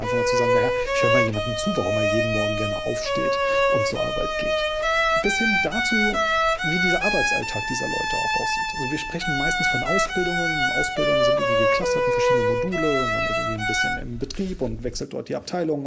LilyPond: \new Staff \with { instrumentName = "violin" } { \time 4/4 \tempo 4 = 137 b'2 cis''4 dis''4~ | dis''2. cis''4~ | cis''4 dis''2 e''4 | g''4 fis''4 e''4 fis''4 |
gis''4 a''2.~ | a''4 fis''4. e''8 fis''4~ | fis''4 d''4 cis''4 b'4~ | b'4 e''2 fis''4 | }